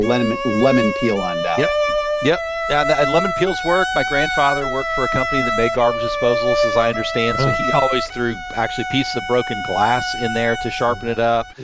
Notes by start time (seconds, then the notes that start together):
0.02 C#5
1.15 D5
2.32 E5
3.46 F#5
4.62 E5
5.78 D5
6.92 E5
8.09 F#5